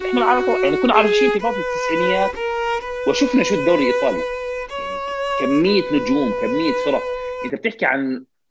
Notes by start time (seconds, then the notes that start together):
0.00 F#4
0.92 G#4
1.39 B4
2.35 A#4
2.80 B4
4.69 C#5
5.64 B4